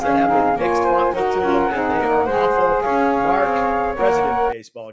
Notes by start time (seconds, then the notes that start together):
0.00 C#4 G#4 F5
0.27 C4 D#4
0.55 A#3 F4 C#5 G#5
0.84 C5
1.14 D#4 F#4 A#4 F#5
1.41 C#4 F4
1.71 C4 D#4 G#4
1.98 A#3 A#4
2.25 G#3 G#4 C5
2.81 C#4 C#5 F5
3.40 C4
3.95 A#3 A#4 F#5